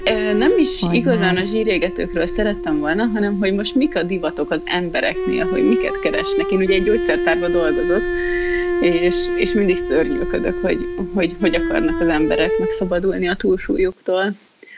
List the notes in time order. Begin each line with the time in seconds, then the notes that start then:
0.00 F#4
0.76 F4
5.12 F#4
5.86 G4
6.65 F4
11.39 E4
12.14 A4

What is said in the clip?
Ö, nem is igazán már... a zsírigetőkről szerettem volna, hanem hogy most mik a divatok az embereknél, hogy miket keresnek. Én ugye egy gyógyszertárban dolgozok, és, és mindig szörnyűködök, hogy, hogy hogy akarnak az emberek megszabadulni a túlsúlyuktól.